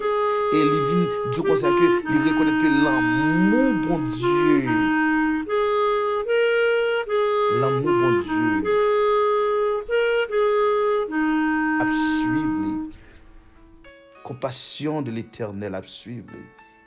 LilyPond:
\new Staff \with { instrumentName = "clarinet" } { \time 4/4 \tempo 4 = 149 gis'2.~ gis'8 g'8 | f'4 dis'2.~ | dis'2~ dis'8 f'4 dis'8~ | dis'4. gis'2 ais'8~ |
ais'4. gis'2 f'8~ | f'8 dis'4 gis'2~ gis'8~ | gis'8 ais'4 gis'2 dis'8~ | dis'1 | }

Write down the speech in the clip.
Et il vient dire comme ça que il reconnaît que l'amour bon Dieu, l'amour bon ap suiv li. Kompasyon de l'Eternel ap suiv li.